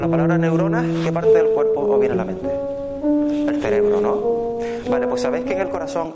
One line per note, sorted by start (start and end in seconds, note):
0.00 1.20 E3
1.21 1.78 A3
1.78 2.09 G#3
2.12 2.42 F#3
2.42 3.01 C#4
3.01 3.62 D4
3.65 4.21 G#3
4.21 4.82 A#3
4.86 5.45 B3
5.45 6.05 C#4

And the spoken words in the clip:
la palabra neuronas, ¿qué parte del cuerpo os viene a la mente? El cerebro, ¿no? Vale, pues ¿sabéis que en el corazón